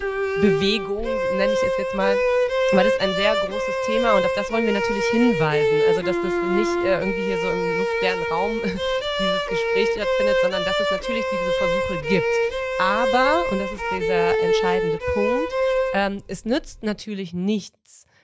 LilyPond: \new Staff \with { instrumentName = "violin" } { \time 4/4 \tempo 4 = 120 g'2 c''2 | b'4 c''4 d''4 c''4~ | c''4 ais'2 a'4 | f'2 ais'2~ |
ais'4. c''8 d''4 ais'4 | c''4 d''4 c''2 | ais'4 c''2~ c''8 ais'8 | a'2 b'4 c''4 | }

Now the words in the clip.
Bewegung, nenne ich es jetzt mal, weil das ein sehr großes Thema und auf das wollen wir natürlich hinweisen. Also, dass das nicht äh, irgendwie hier so im luftleeren Raum dieses Gespräch stattfindet, sondern dass es natürlich diese Versuche gibt. Aber, und das ist dieser entscheidende Punkt, ähm, es nützt natürlich nichts,